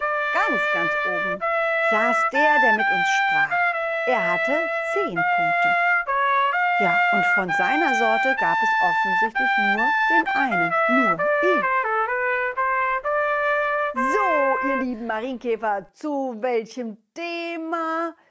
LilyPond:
\new Staff \with { instrumentName = "trumpet" } { \time 4/4 \tempo 4 = 129 d''2. e''4~ | e''4 a''4 g''4. f''8 | e''2. f''4~ | f''4 cis''4 f''2 |
g''2 a''2 | g''4 a''4 g''8 f''8 e''4 | d''4 c''8 a'8 b'4 c''4 | d''2 c''2 | }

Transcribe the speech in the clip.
ganz, ganz oben, saß der, der mit uns sprach. Er hatte zehn Punkte. Ja, und von seiner Sorte gab es offensichtlich nur den einen, nur ihn. So, ihr lieben Marienkäfer, zu welchem Thema